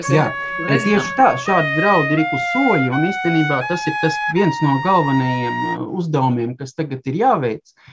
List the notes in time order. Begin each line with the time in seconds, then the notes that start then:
0.02 C#5
1.45 D#5
2.17 F5
2.91 F#5
3.60 G#5
4.35 A#5